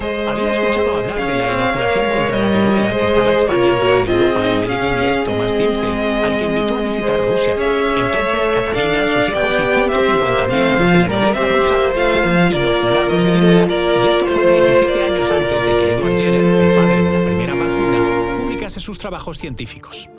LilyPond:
<<
  \new Staff \with { instrumentName = "violin" } { \time 4/4 \tempo 4 = 103 dis''2 f''2 | dis''2 cis''4 dis''4 | f''4 dis''2.~ | dis''4 e''2 f''4 |
g''4 e''4 f''4 d''8 e''8~ | e''8 f''4 d''4 dis''4 d''8~ | d''8 c''4 d''2 c''8~ | c''2 ais'2 | }
  \new Staff \with { instrumentName = "violin" } { \time 4/4 c''2 cis''2~ | cis''4 c''4 ais'4 gis'4~ | gis'1 | c''4 cis''2 d''4~ |
d''4 c''2 ais'8 c''8~ | c''4. ais'4. a'8 ais'8~ | ais'8 c''4. ais'16 a'16 ais'4 a'8~ | a'2 f'2 | }
  \new Staff \with { instrumentName = "viola" } { \time 4/4 gis'2. ais'4~ | ais'4 gis'4 f'8 fis'8 f'8 dis'8 | cis'4 c'2. | gis'2 a'2 |
g'2 c'8 f'8 ais'8 g'8~ | g'8 f'2.~ f'8~ | f'1~ | f'2 cis'2 | }
  \new Staff \with { instrumentName = "cello" } { \time 4/4 gis2 cis'8 c'8 ais8 gis8 | g4 gis4 ais4 c'4 | cis'4 gis2.~ | gis4 cis'4 a4 d'4 |
b4 c'8 ais8 a8 f8 g8 c'8 | ais8 a8 f8 ais4 f4 ais8~ | ais8 a4 ais4 ais,4 f8~ | f2 ais,2 | }
>>